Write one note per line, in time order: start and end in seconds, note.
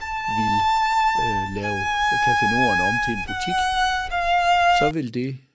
0.00 1.61 A5
1.61 3.26 G#5
3.27 4.09 F#5
4.11 4.91 F5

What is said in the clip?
vil øh, lave Café Norden om til en butik, så vil det,